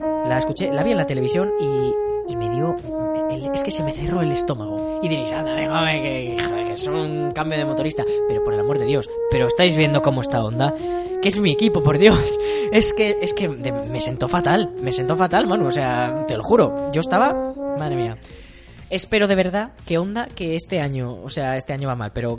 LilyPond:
\new Staff \with { instrumentName = "horn" } { \time 4/4 \tempo 4 = 106 dis'4 cis'4 gis'2 | f'4 dis'4 cis'8 dis'8 f'4 | dis'2. f'4 | fis'8 f'8 dis'4 gis'2 |
ais'4 dis'4 cis'8 dis'8 f'8 fis'8 | gis'1 | cis'8 dis'8 f'4 fis'4 f'4 | dis'4 cis'4 c'4 cis'8 f'8 | }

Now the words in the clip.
la escuché, la vi en la televisión y, y me dio. el- es que se me cerró el estómago. Y diréis, anda, venga, que, que son un cambio de motorista. Pero por el amor de Dios, pero estáis viendo cómo está Honda. Que es mi equipo, por Dios. Es que, es que me sentó fatal. Me sentó fatal, Manu. O sea, te lo juro. Yo estaba. Madre mía. Espero de verdad que Honda, que este año, o sea, este año va mal, pero